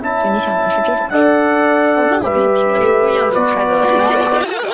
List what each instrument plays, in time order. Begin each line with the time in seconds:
0.00 tuba C#4, trombone E4, horn E5, trumpet A5
1.09 tuba D4, trombone A4, horn D5, trumpet F#5
2.21 tuba G3, trombone G4, horn B4, trumpet E5
2.80 tuba A3
3.33 tuba B3, trombone F#4, trumpet D5